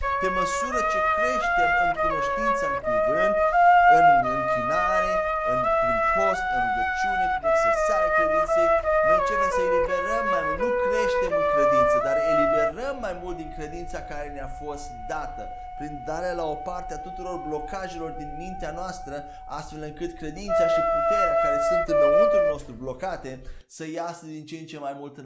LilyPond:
\new Staff \with { instrumentName = "flute" } { \time 4/4 \tempo 4 = 85 cis''4 dis''4 f''8. dis''16 cis''4 | dis''4 f''4 dis''2 | e''4 fis''4. e''8 dis''4 | e''8 dis''8 cis''8 b'8 cis''4 b'4 |
d''4 e''4 fis''2~ | fis''1~ | fis''1~ | fis''4 e''2 d''4 | }